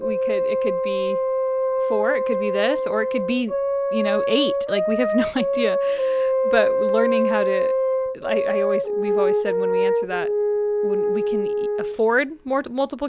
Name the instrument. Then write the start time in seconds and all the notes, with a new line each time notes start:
horn
0.00 C5
3.47 C#5
4.67 D#5
5.35 C#5
5.97 C5
8.21 C#5
8.84 G#4
9.44 A#4
10.09 G#4